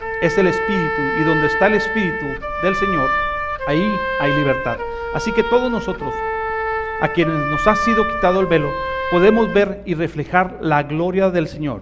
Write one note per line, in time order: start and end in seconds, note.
0.00 2.40 A4
2.41 3.59 D5
3.59 4.78 C5
4.78 5.98 A#4
5.99 7.19 A4
7.19 8.38 D5
8.38 9.57 C5